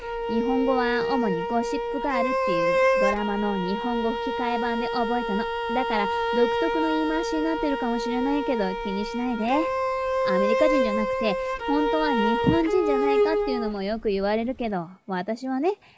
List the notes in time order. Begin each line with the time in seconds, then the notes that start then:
0.00 A#4
2.10 C5
3.16 A#4
9.48 C5
11.58 A#4
12.66 G#4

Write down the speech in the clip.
日本語は主にゴシップガールっていうドラマの日本語吹き替え版で覚えたの。だから独特の言い回しになってるかもしれないけど気にしないで。アメリカ人じゃなくて、本当は日本人じゃないかっていうのもよく言われるけど、私はね、